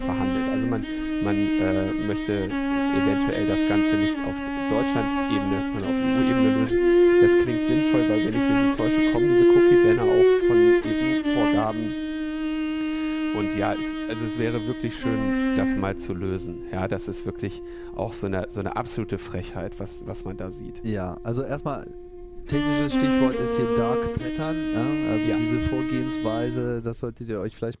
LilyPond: \new Staff \with { instrumentName = "viola" } { \time 4/4 \tempo 4 = 72 c'4 dis'2 cis'4 | dis'4 cis'2 c'4 | f'4 dis'4 cis'8 dis'8 f'4 | fis'8 f'8 dis'8 d'8 dis'2~ |
dis'2 c'4 f'4~ | f'1~ | f'2. d'8 c'8 | ais4 dis'2. | }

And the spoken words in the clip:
verhandelt. Also man, man äh, möchte eventuell das Ganze nicht auf Deutschland-Ebene, sondern auf EU-Ebene lösen. Das klingt sinnvoll, weil wenn ich mich nicht täusche, kommen diese Cookie-Banner auch von EU-Vorgaben. Und ja, es, also es wäre wirklich schön, das mal zu lösen. Ja, das ist wirklich auch so eine, so eine absolute Frechheit, was, was man da sieht. Ja, also erstmal technisches Stichwort ist hier Dark Pattern, ja? also ja. diese Vorgehensweise, das solltet ihr euch vielleicht